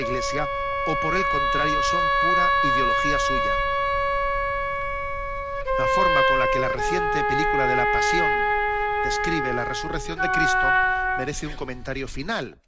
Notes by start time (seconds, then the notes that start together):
0.00 C#5
5.65 C5
6.77 G#4
10.16 F#4